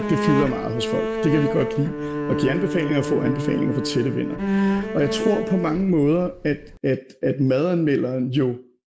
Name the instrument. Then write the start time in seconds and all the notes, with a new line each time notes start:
cello
0.00 G#3
0.48 A3
1.87 D3
4.38 G3
4.82 A3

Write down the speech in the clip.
det fylder meget hos folk. Det kan vi godt lide. At give anbefalinger og få anbefalinger for tætte venner. Og jeg tror på mange måder, at, at, at madanmelderen jo